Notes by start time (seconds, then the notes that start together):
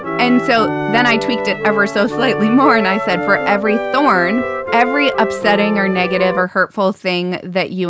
0.00 E3 C#4 G4 E5
0.54 D3 D4 F#4 F#5
1.04 G3 B4 E5
1.57 A3 C#4 A4
2.06 D3 F#4 D5
2.59 A3 A4 C#5 E5
3.09 D4 D5 F5
3.38 C4
3.62 B3 G4 G5
4.12 C4 C5 E5
4.39 B3
4.65 A3 F4 F5
5.12 G3 G4 E5
5.41 F3 A4 D5
5.93 G3 G4 B4
6.17 F4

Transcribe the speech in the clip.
And so then I tweaked it ever so slightly more. And I said, for every thorn, every upsetting or negative or hurtful thing that you